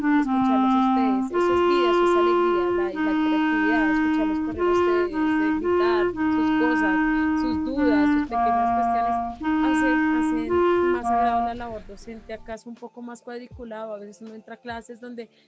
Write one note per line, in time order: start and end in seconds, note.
0.00 0.24 D4
0.24 1.30 C4
1.30 2.91 F4
2.92 4.53 D#4
4.56 5.09 F4
5.09 5.60 D#4
5.60 6.13 F4
6.13 7.73 D#4
7.73 8.26 D4
8.28 9.35 A#3
9.40 10.46 D#4
10.46 10.99 F4
10.99 11.52 A#3